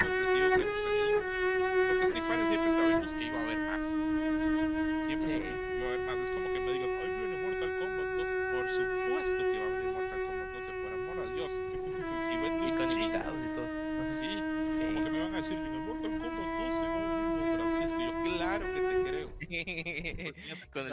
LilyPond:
\new Staff \with { instrumentName = "cello" } { \time 4/4 \tempo 4 = 100 fis'4 gis'4 fis'4. e'8~ | e'4 dis'2.~ | dis'4 fis'2.~ | fis'1~ |
fis'1 | e'2 dis'2~ | dis'2. e'4~ | e'2. fis'4 | }